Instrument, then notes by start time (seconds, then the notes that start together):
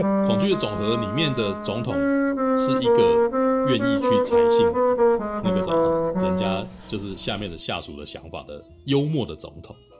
bassoon
0.00 G3
0.50 G#3
1.87 C#4
2.35 C4
2.83 A#3
3.30 C4
3.77 C#4
4.00 B3
4.29 A#3
4.72 B3
4.96 A#3
5.18 G#3
5.42 F#3
5.66 E3
6.13 F#3